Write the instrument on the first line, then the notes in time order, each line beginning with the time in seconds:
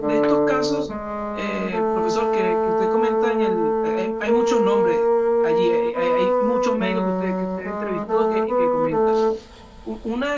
bassoon
0.00 D3
0.88 G#3
1.71 A3
4.25 A#3
5.92 B3
6.78 F#3
7.63 G#3
8.07 A3
8.47 B3
8.90 A3